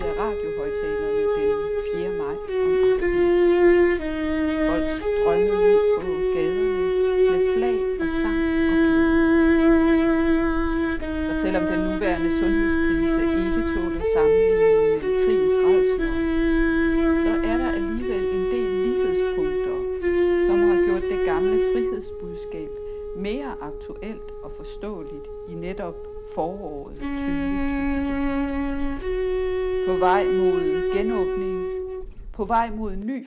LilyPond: \new Staff \with { instrumentName = "viola" } { \time 4/4 \tempo 4 = 60 gis'2~ gis'8 fis'8 f'4 | dis'4 gis'4 fis'2 | e'2. dis'4 | e'2 a'4 fis'4 |
e'2 fis'2 | f'4 fis'4 gis'2~ | gis'2. cis'4~ | cis'4 fis'2. | }